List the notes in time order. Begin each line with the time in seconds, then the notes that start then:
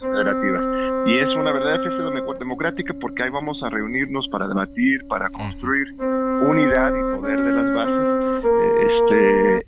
0.00 C4
2.39 C#4
5.98 C4
7.21 C#4
7.81 C4
8.42 A#3